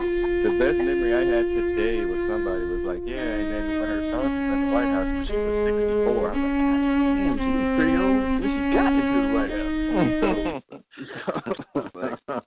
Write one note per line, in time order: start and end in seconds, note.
0.00 3.15 F4
3.15 4.20 D#4
4.20 5.25 C#4
5.28 6.33 G#3
6.33 7.37 C#4
7.37 8.42 C4
8.42 9.47 C#4
9.48 10.54 D#4